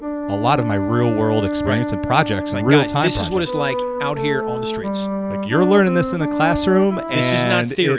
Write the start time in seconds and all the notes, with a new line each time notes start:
0.00 D4
3.43 B3
4.13 A3
4.81 G3
5.48 D4
5.84 C4
6.17 D4
6.89 E4